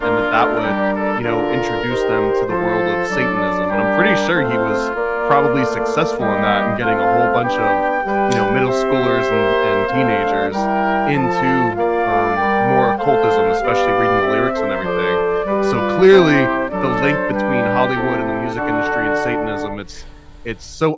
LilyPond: <<
  \new Staff \with { instrumentName = "flute" } { \time 4/4 \tempo 4 = 97 ais'2. c''4~ | c''4 d''4 ais'4 c''4 | d''2 dis''4 f''4 | g''2 e''2 |
f''4 g''4 a''4 f''4 | g''4 f''2 e''4 | d''2 c''4 d''8 c''8 | b'4 a'2. | }
  \new Staff \with { instrumentName = "oboe" } { \time 4/4 f'4 g'8 a'8 ais'2 | a'2 g'4 f'4~ | f'2 g'4 f'4 | g'4 b'4 c''2~ |
c''4 ais'4 a'4 d''4~ | d''4 c''4 d''4. c''8~ | c''4 b'4 g'4 a'4 | g'2 fis'2 | }
  \new Staff \with { instrumentName = "horn" } { \time 4/4 d'2 f'4 g'4 | f'4 d'2 c'4 | ais2. c'4 | d'4 g'2. |
c'8 d'8 e'4 f'2 | ais'4 a'4 g'4. a'16 ais'16 | a'4 g'8 f'8 e'4 d'4~ | d'4 e'4 d'2 | }
  \new Staff \with { instrumentName = "bassoon" } { \time 4/4 ais8 a8 g4 d4 dis4 | f4 fis4 g4 a4 | ais4 a4 g4 a4 | b4 g4 c'4 ais4 |
a4 g4 f4 ais8 a8 | g4 a4 b4 c'4 | f4 g4 c4 fis4 | g4 c4 d2 | }
>>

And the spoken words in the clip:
and that that would you know introduce them to the world of Satanism. And I'm pretty sure he was probably successful in that and getting a whole bunch of you know middle schoolers and and teenagers into um, more occultism, especially reading the lyrics and everything. So clearly, the link between Hollywood and the music industry and Satanism it's it's so